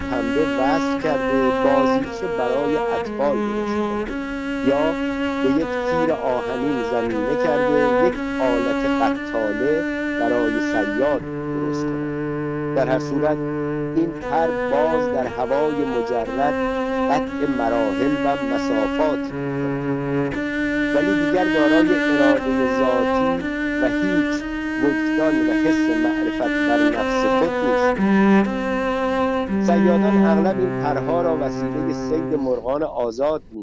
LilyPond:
\new Staff \with { instrumentName = "cello" } { \time 4/4 \tempo 4 = 59 cis'4 c'4 ais4 gis4 | cis'4. b8 ais4 b4 | cis'4 d'2 d4~ | d2 b4 ais4 |
c'4 cis'2 cis4 | d'4 dis'8 d'8 c'4 d'4 | dis'2 d'8 c'8 b8 g8 | c'4 g4 c2 | }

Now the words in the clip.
پنبه وصل کرده بازیچه برای اطفال درست کنند. یا به یک تیر آهنین زمینه کرده یک آلت قطاله برای سیاد درست کنند. در هر صورت این پر باز در هوای مجرد قطع مراحل و مسافات می کند ولی دیگر دارای اراده ذاتی و هیچ وجدان و حس معرفت بر نفس خود نیست. سیادان اغلب این پرها را وسیله سید مرغان آزاد می